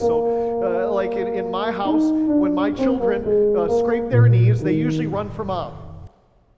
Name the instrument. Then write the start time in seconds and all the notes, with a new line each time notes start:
tuba
0.00 A#3
1.85 D#4
2.27 D4
2.78 C4
2.99 A#3
3.24 G#3
3.68 A#3
4.11 A#2
4.61 D#3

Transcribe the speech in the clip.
So, uh, like in, in my house, when my children uh, scrape their knees, they usually run for mom.